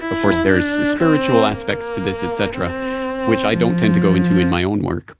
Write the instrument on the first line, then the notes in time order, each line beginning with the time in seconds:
cello
0.00 E4
0.47 D4
0.98 C4
1.52 A#3
2.53 C4
3.53 F3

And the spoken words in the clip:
Of course, there's spiritual aspects to this, etc which I don't tend to go into in my own work.